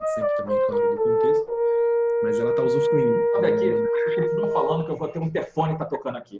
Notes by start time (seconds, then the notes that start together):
0.00 D#5
0.21 D5
0.47 C5
0.71 A#4
0.97 A4
1.48 A#4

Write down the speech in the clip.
Sempre também, claro, do contexto. Mas ela está usufruindo. Sabe aqui, continua falando que eu vou ter um interfone tá tocando aqui.